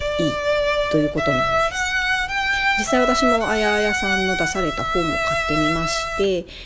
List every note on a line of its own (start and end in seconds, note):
0.00 1.14 D5
1.17 1.71 E5
1.71 2.28 F#5
2.28 2.85 G5
2.86 3.40 E5
3.40 4.54 F#5
4.55 6.26 E5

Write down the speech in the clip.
いいということのようです。実際私もあやあやさんの出された本も買ってみまして